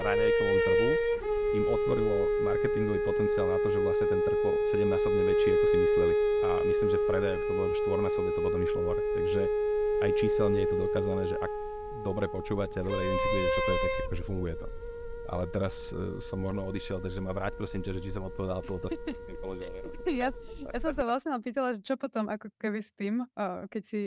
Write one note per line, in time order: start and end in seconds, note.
0.00 1.20 A#4
1.21 12.89 G#4
12.89 14.06 C5
14.06 20.96 A#4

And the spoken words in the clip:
raňajkovom trhu im otvorilo marketingový potenciál na to, že vlastne ten trh bol sedemnásobne väčší, ako si mysleli. A myslím, že v predajoch to bolo štvornásobne, to potom išlo hore. Takže aj číselne je to dokázané, že ak dobre počúvate a dobre identifikujete, čo to je, tak akože funguje to. Ale teraz uh, som možno odišiel, takže ma vráť prosím ťa, že či som odpovedal tú otázku. ja, ja som sa vlastne pýtala, že čo potom ako keby s tým, uh, keď, si,